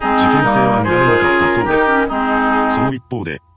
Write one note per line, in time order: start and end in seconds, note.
0.00 0.43 G#3
0.00 0.44 C4
0.00 0.81 D#4
0.00 0.42 G#4
0.42 0.84 G3
0.42 0.85 A#3
0.42 0.83 A#4
0.83 1.05 F3
0.83 1.67 F4
0.83 1.64 G#4
0.83 1.23 C5
1.05 1.22 D#3
1.22 1.63 C#3
1.22 2.07 A#4
1.64 2.09 D#3
1.64 1.87 D#4
1.64 2.06 G4
1.87 2.08 C#4
2.08 2.90 G#3
2.08 2.90 C4
2.08 2.90 D#4
2.08 2.90 G#4